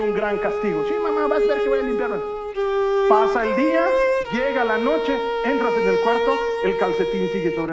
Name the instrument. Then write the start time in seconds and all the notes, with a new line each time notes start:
violin
0.00 G#4
2.54 G4
3.42 C5
4.24 A#4